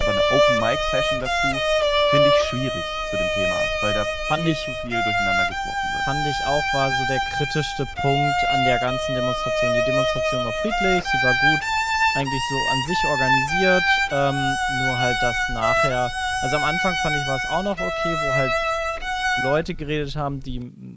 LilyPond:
\new Staff \with { instrumentName = "violin" } { \time 4/4 \tempo 4 = 98 d''4 dis''4 f''8 dis''8 d''4 | dis''1 | f''4 g''2.~ | g''4 f''4. dis''4.~ |
dis''4. f''8 g''4 a''4 | ais''4 a''4 g''4 fis''4~ | fis''4. e''8 fis''2~ | fis''4 e''2 fis''4 | }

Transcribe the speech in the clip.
Aber eine Open Mic Session dazu finde ich schwierig zu dem Thema, weil da fand viel ich, zu viel durcheinander geworfen wird. Fand ich auch, war so der kritischste Punkt an der ganzen Demonstration. Die Demonstration war friedlich, sie war gut, eigentlich so an sich organisiert, ähm, nur halt das nachher. Also am Anfang fand ich war es auch noch okay, wo halt Leute geredet haben, die